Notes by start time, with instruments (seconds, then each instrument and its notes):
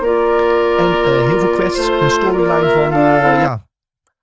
0.00 bassoon A#3, clarinet F4, oboe A#4, flute D5
1.74 bassoon A3, oboe C5, flute C5
2.32 bassoon A#3, oboe A#4, flute D5
2.62 flute E5
2.90 bassoon D4, oboe A4, flute F5
3.21 bassoon C4, clarinet E4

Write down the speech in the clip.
en eh, heel veel quests. Een storyline van, eh, ja...